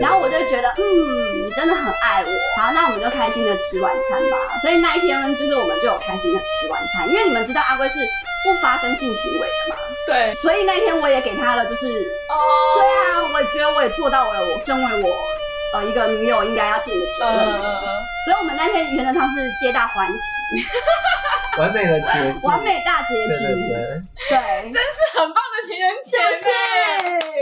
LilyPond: \new Staff \with { instrumentName = "violin" } { \time 4/4 \tempo 4 = 80 c''4 d''4 e''4 f''8 e''8 | d''4 c''4 f''4 d''4 | dis''4 f''4 g''4 f''4 | dis''4 d''2.~ |
d''8 c''4 d''4 dis''4 f''8 | dis''8 d''2 dis''4 f''8~ | f''4. g''4 gis''4 g''8~ | g''2 f''2 | }